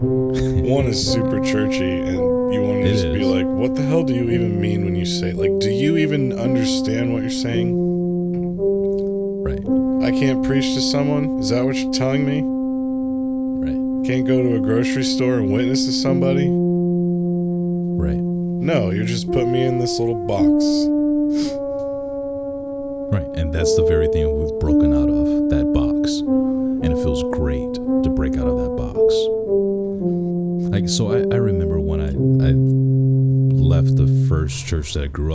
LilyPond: \new Staff \with { instrumentName = "tuba" } { \time 4/4 \tempo 4 = 56 c4 c'4 b4 c'4 | f4 g4 c'4 f4 | g4 c'2.~ | c'2. f4~ |
f2 f'4 d'4 | cis'2 a4 d'4~ | d'8 c'8 b4 c'8 b8 a8 g8 | f4 g4 c2 | }